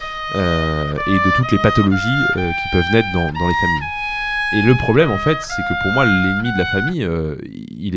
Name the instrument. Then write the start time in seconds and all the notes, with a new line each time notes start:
oboe
0.00 D#5
0.96 D5
1.42 D#5
1.90 F5
2.36 G5
3.34 A#5
3.81 G#5
4.98 D#5
5.48 F5
6.43 F#5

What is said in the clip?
et de toutes les pathologies qui peuvent naître dans les familles. Et le problème, en fait, c'est que pour moi, l'ennemi de la famille, euh, il